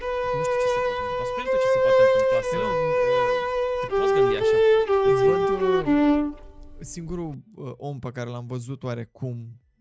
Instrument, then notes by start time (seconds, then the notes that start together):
violin
0.00 B4
1.45 C5
2.42 B4
3.88 G4
4.39 A4
4.87 G4
5.59 F#4
5.84 D4